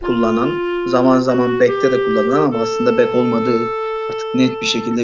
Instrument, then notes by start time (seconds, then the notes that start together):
clarinet
0.02 F4
1.25 F#4
1.66 G4
2.48 A4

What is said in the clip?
kullanan, zaman zaman bekte de kullanılan ama aslında bek olmadığı artık net bir şekilde